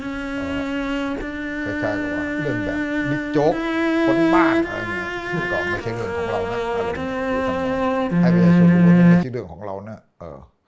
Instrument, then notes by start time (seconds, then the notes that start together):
cello
0.00 C#4
1.21 D4
3.51 E4
4.64 F4
5.79 A#3
6.95 C4
8.10 F3